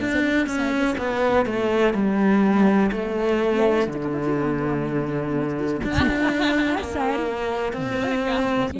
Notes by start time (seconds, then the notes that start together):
0.00 D4
0.46 C#4
0.97 B3
1.46 A3
1.94 G3
2.92 A3
3.87 D3
5.83 D4
6.78 A#3
7.73 C4